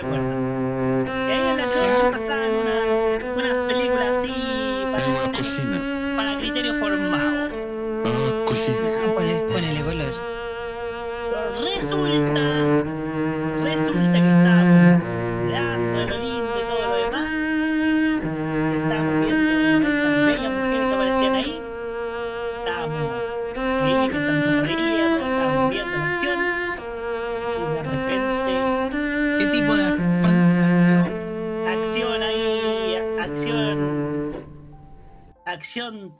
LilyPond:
\new Staff \with { instrumentName = "cello" } { \time 4/4 \tempo 4 = 56 c4 c'8 b8 a4 b4 | c'4 cis'4 d'4 a4~ | a4 ais2 d4 | dis4 f4 ais,4 ais4 |
dis'4 dis4 dis'8 d'8 c'4 | ais2 c'8 d'8 e'8 c'8 | f'4 ais4 c'4 d'4 | f4 a2 d4 | }